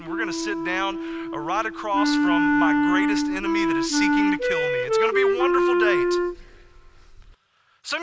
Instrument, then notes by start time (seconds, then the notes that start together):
clarinet
0.00 E4
1.93 D4
3.40 E4
3.88 D4
4.38 B4
4.87 A4
5.12 G4
5.36 F4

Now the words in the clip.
and we're gonna sit down uh, right across from my greatest enemy that is seeking to kill me. It's gonna be a wonderful date. Some